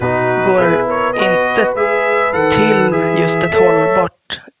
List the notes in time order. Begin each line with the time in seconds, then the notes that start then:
0.00 B2 D#4 F#4 B4
0.56 B3 E4 G#4
0.86 A#4 C#5
1.12 F#4 B4 D#5
1.74 G#3 G#4 E5
2.33 D#3 A4 F#5
2.89 E3 G#4 E5
3.50 A3 A4 C#5